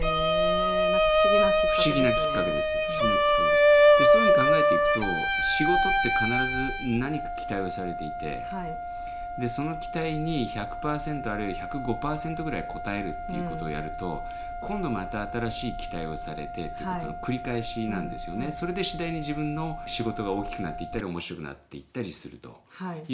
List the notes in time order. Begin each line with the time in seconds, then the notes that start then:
0.02 D#5
3.00 D5
5.01 G5
6.97 F5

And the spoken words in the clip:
へえなんか不思議なきっかけですね。不思議なきっかけです。不思議なきっかけです、でそういうふうに考えていくと仕事って必ず何か期待をされていてはい。でその期待に100%あるいは105%ぐらい応えるっていうことをやると、今度また新しい期待をされてっていうことの繰り返しなんですよね、それで次第に自分の仕事が大きくなっていったり面白くなっていったりするとはい。